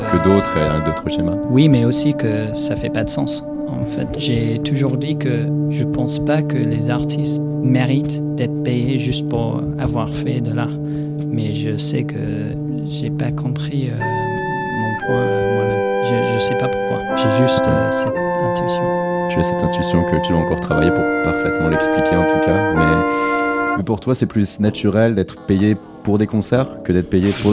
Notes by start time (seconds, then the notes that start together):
0.00 C#4 E4 A4 E5
1.03 D4 F#5
4.14 D3
13.98 F#3 A5
15.00 G3 B4 G5
17.06 C4 E4 C5
18.12 F3 F4 A5
20.69 D4 A#4 F5
21.70 D#4 G5
21.77 D#4
22.75 D4 F4 F5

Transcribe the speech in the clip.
Que d'autres aient un- d'autres schémas. Oui, mais aussi que ça fait pas de sens. En fait, j'ai toujours dit que je pense pas que les artistes méritent d'être payés juste pour avoir fait de l'art. Mais je sais que j'ai pas compris euh, mon point euh, moi-même. Je, je sais pas pourquoi. J'ai juste Mhm. cette intuition. Tu as cette intuition que tu dois encore travailler pour parfaitement l'expliquer en tout cas. Mais, mais pour toi, c'est plus naturel d'être payé pour des concerts que d'être payé pour